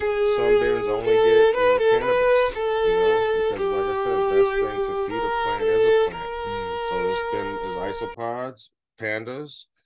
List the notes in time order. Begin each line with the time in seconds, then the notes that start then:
0.00 G#4
1.04 A4
1.53 B4
1.78 A4
2.00 B4
2.54 A4
3.57 G4
5.10 A#4
5.60 A4
6.11 A#4